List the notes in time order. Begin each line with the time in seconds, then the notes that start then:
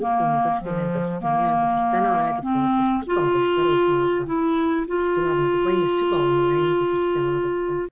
0.00 A#3
0.60 F3
1.21 A#3
2.42 C4
3.06 F4
4.25 E4
4.87 F4